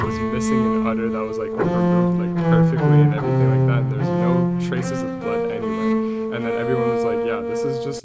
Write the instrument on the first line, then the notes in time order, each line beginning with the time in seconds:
double bass
0.00 A3
1.61 F3
2.39 E3
2.79 D3
3.21 C3
4.00 F3
4.82 C4
5.21 A#3
5.61 A3
6.40 A#3